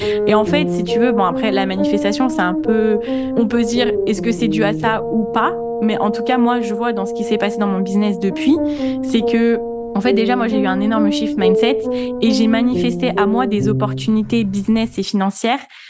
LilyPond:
\new Staff \with { instrumentName = "tuba" } { \time 4/4 \tempo 4 = 137 gis4 f4 ais4 c'4 | d'4 dis'4 ais4 c'4 | ais8 gis8 g8 f8 dis4 ais4~ | ais1~ |
ais2. dis'8 d'8 | c'4 ais2 g4 | c'4 d'4 a4 b4 | c'4 f4 g4 c4 | }